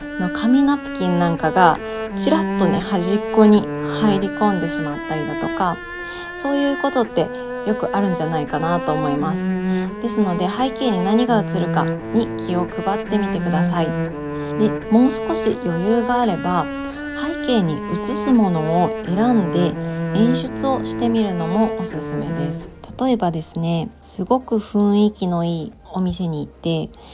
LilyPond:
\new Staff \with { instrumentName = "cello" } { \time 4/4 \tempo 4 = 85 d'4 cis'4 b8 a8 g4 | a4 d4 d'4 e'4 | f'2 b2 | c'4 fis4 gis4 a4 |
e4 a,4 a8 g8 f8 e8 | d4 a4 b4 cis'4 | d'4 gis4 a4 d4 | e4 a,4 a4 d8 e8 | }